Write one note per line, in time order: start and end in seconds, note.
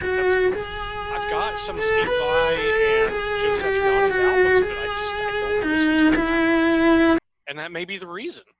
0.01 0.52 F#4
0.53 1.79 G#4
1.79 2.04 A4
2.07 2.56 B4
2.56 3.08 A4
3.08 3.59 G#4
3.60 4.10 G4
4.10 4.62 F#4
4.62 5.62 G#4
5.62 6.13 D#4
6.15 7.18 E4